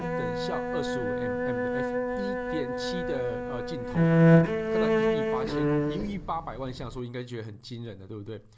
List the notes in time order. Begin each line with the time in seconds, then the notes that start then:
0.00 B3
3.94 E3
4.46 A3
5.50 D3